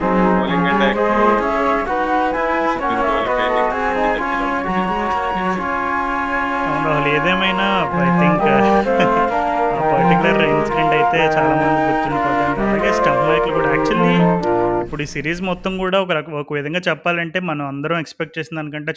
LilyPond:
<<
  \new Staff \with { instrumentName = "flute" } { \time 4/4 \tempo 4 = 129 gis'4 cis''4 dis''4 e''4 | fis''4 gis''4 fis''8 e''8 dis''4 | gis''2 ais''2 | gis''1 |
ais''4 gis''4 g''4 f''4~ | f''4 g''4 dis''4 f''4 | g''2 f''4 dis''4 | d''4 c''2 ais'4 | }
  \new Staff \with { instrumentName = "flute" } { \time 4/4 dis'4 gis'4 c''4 cis''4 | b'2 cis''4 b'8 a'8 | gis'4 cis''2.~ | cis''1~ |
cis''4 c''8 d''8 dis''8 d''8 c''4 | ais'1~ | ais'2.~ ais'8 c''8~ | c''8 ais'4. a'4 f'4 | }
  \new Staff \with { instrumentName = "trombone" } { \time 4/4 c'4 cis'4 gis'2 | fis'4 e'4 cis'4 fis'4~ | fis'8 dis'8 f'4 fis'2 | f'1~ |
f'2 ais4 c'4 | d'4 dis'8 f'8 g'4 f'4 | dis'2 f'4 g'8 f'8~ | f'4 g'4 f'8 dis'8 d'4 | }
  \new Staff \with { instrumentName = "cello" } { \time 4/4 fis4 f8 g8 gis4 cis'4 | dis'4 e'4 ais4 b4 | c'4 cis'4 fis8 gis8 ais8 fis8 | cis'1 |
ais4 f4 g4 a4 | ais4 dis8 f8 g8 gis8 ais4 | dis4 dis'4 d'4 g8 a8 | ais4 dis4 f4 ais,4 | }
>>